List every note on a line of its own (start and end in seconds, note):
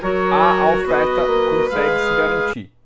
0.00 0.84 F#3
0.00 1.70 F#4
0.00 0.85 A#4
0.00 0.87 C#5
0.84 1.26 B3
0.84 2.53 B4
0.84 1.69 D#5
1.26 1.68 A#3
1.69 2.53 G#3
1.69 2.53 G#4
1.69 2.53 F5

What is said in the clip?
a, a oferta consegue se garantir.